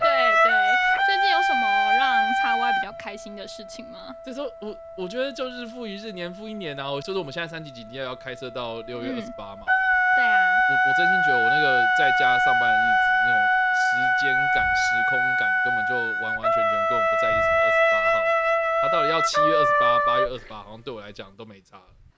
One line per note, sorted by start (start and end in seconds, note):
0.00 0.48 E5
0.48 0.97 F#5
0.97 2.86 G5
2.86 9.63 E5
9.66 16.43 F#5
16.43 19.33 E5
19.34 20.30 D5